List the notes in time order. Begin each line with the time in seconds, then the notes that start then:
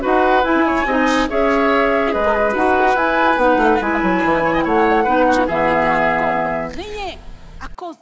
0.00 D#4 F#4 B4 F#5
0.43 E4 G#5
0.66 C#5
0.85 C4 D#4 D#5
1.29 C#4 G#4 C#5 E5
2.12 G#3 B4 D#5
2.54 D#4 F#4 F#5
2.95 E4 G#5
3.36 B3 D#4 F#5
3.57 A3
3.80 G#3 E4 G#5
4.02 F#3
4.23 E3
4.44 C#5
4.53 D#5
4.63 A3 C#5 F#5
5.03 B3 D#4 B4
5.27 F#4
5.46 E3 B3 G#4 E5